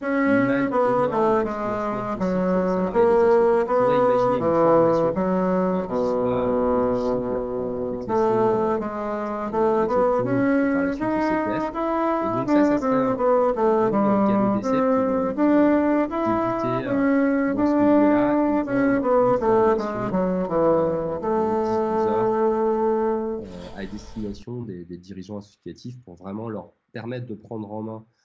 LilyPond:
\new Staff \with { instrumentName = "bassoon" } { \time 4/4 \tempo 4 = 82 cis'4 b8 a8 gis4 fis4 | ais4 b4 e4 fis4 | b,2. a4 | gis4 a8 b8 cis'4 dis'4 |
e'4 d'8 c'8 b8 a8 g4 | c'4 d'4 e'4 cis'4 | d'4. cis'8 b8 a8 gis8 fis8 | e4 a2. | }